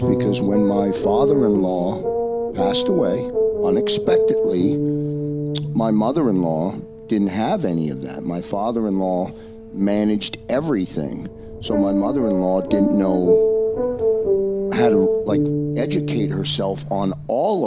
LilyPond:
\new Staff \with { instrumentName = "tuba" } { \time 4/4 \tempo 4 = 118 b,4 b8 ais8 gis4 fis4 | ais4 b4. a8 gis4 | a4 d2 a4~ | a1~ |
a1~ | a2. d'4 | cis'4 d'4 a4 b8 a8 | g4 a4 d2 | }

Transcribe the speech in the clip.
because when my father in law passed away unexpectedly, my mother in law didn't have any of that. My father in law managed everything. So my mother in law didn't know how to like educate herself on all